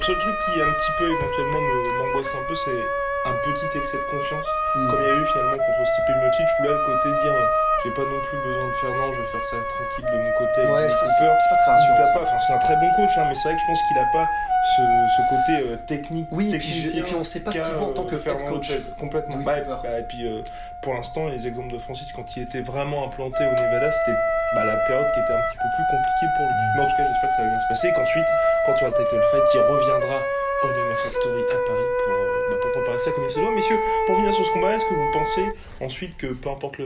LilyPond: \new Staff \with { instrumentName = "flute" } { \time 4/4 \tempo 4 = 54 dis''4 b'4 cis''2 | dis''4 e''4 dis''4 cis''4~ | cis''4 dis''4 f''4 fis''4 | gis''4 fis''4 f''2~ |
f''1~ | f''4 e''2 fis''4~ | fis''4 e''4 d''4 cis''4 | b'2 a'2 | }